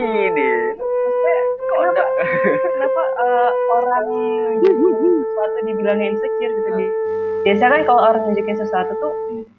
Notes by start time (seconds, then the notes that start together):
0.00 A4
0.79 B4
1.59 C5
3.17 B4
3.96 A4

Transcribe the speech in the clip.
Ini Maksudnya kenapa, kenapa eh, orang sesuatu dibilangnya insecure gitu? Bi- Biasanya kan kalau orang nunjukin sesuatu tuh Hmm.